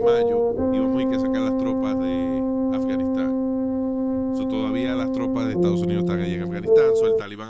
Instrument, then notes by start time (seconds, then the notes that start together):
tuba
0.00 A#3
0.57 C4
5.53 F3
6.66 A3